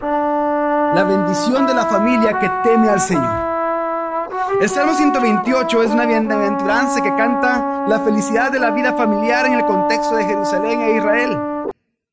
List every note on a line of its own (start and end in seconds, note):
0.01 1.54 D4
1.54 2.32 E4
2.32 3.10 F#4
3.13 4.30 E4
4.30 4.48 F#4
4.48 4.68 G4
4.69 5.45 F#4
5.45 5.84 E4
5.87 6.24 D4
6.24 8.56 C#4
8.56 11.68 D4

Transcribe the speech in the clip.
La bendición de la familia que teme al Señor. El Salmo 128 es una bienaventuranza que canta la felicidad de la vida familiar en el contexto de Jerusalén e Israel.